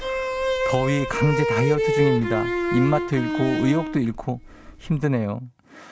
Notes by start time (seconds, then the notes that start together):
0.00 C5
1.11 A#4
1.77 A4
2.22 F4
3.14 D#4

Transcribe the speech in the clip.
더위 강제 다이어트 중입니다. 입맛도 잃고 의욕도 잃고 힘드네요.